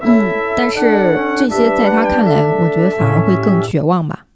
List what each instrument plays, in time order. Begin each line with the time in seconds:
0.00 tuba C#4, trombone E4, horn A4, trumpet E5
0.75 trombone D4, tuba D4, trumpet F#5
1.12 trombone C#4
1.48 tuba G3, trombone D4, horn B4, trumpet E5
1.86 trumpet F#5
2.04 trumpet G5
2.22 tuba A3, horn A4, trumpet E5
2.96 tuba A2, trombone C#4
3.33 horn G4